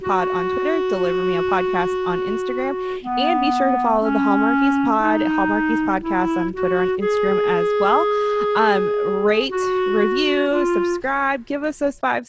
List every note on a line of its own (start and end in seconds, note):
0.00 3.00 F#4
3.00 4.00 B3
4.00 4.99 C#4
4.99 5.99 D#4
6.00 6.50 E4
6.53 6.98 F#4
6.98 9.48 G#4
9.49 10.49 F#4
10.50 11.00 F4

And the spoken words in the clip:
Pod on Twitter, Deliver Me a Podcast on Instagram. And be sure to follow the Hallmarkies Pod, Hallmarkies Podcast on Twitter and Instagram as well. Um, rate, review, subscribe, give us those five